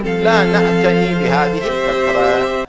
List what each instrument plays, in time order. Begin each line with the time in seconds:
0.00 cello F3, viola C4, violin A4 F5
1.09 viola A4, violin C5
1.60 cello C4, viola G4, violin E5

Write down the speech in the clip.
لا نعتني بهذه الفترة.